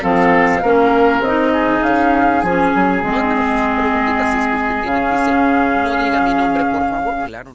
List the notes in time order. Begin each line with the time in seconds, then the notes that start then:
0.00 F3 C4 A4 F5
0.62 A#3 C#4 A#4
1.19 C4 D#5
1.26 D#4
1.52 G#4
1.82 C#4 F5
2.41 F3 C#4 G#5
2.74 F#3
3.02 G#3 C4 D#5
4.83 C#3 C#4 F5